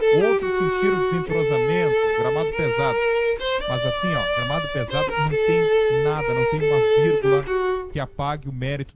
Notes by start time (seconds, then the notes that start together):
0.00 A4
0.20 G4
0.41 F#4
1.28 A4
2.51 A#4
3.39 C5
3.60 D5
4.90 C5
5.08 A#4
5.30 A4
6.16 A#4
6.60 A4
7.21 G4
7.47 F#4